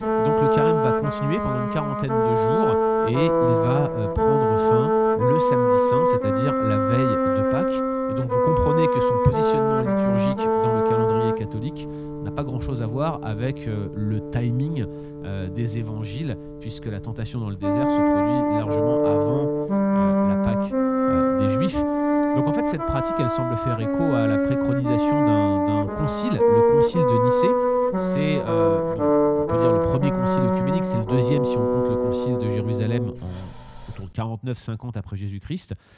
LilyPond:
\new Staff \with { instrumentName = "bassoon" } { \time 4/4 \tempo 4 = 58 a4 gis4 a4 e4 | a4 b4 c'2 | b4 a8 g8 a4 d4~ | d1~ |
d4 d'4 d4 g4 | c'4 d'4 e'4 cis'4 | d'4 gis8 ais8 b4 fis8 e8 | d8 e8 fis4 b,2 | }